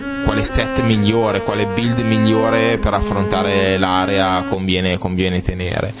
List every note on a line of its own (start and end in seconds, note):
0.00 0.45 C#4
0.47 0.93 C4
0.93 1.84 A#3
1.85 2.76 C4
2.77 3.66 G#3
3.66 4.55 C#4